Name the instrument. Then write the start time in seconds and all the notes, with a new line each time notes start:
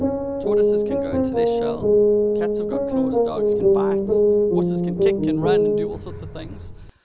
tuba
0.00 C#4
0.44 G#3
0.89 C#4
1.12 C4
1.33 A#3
1.81 G#3
2.70 C#4
2.90 C4
3.12 A#3
3.35 G#3
3.61 G3
4.07 G#3
4.50 F3
4.98 G3
5.18 D#3
5.42 G#3